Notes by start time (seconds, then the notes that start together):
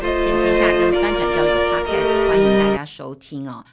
0.00 A3 F4 C5 D#5
0.91 A#3 A#4 D5
1.85 A3 G4 D#5
2.32 G3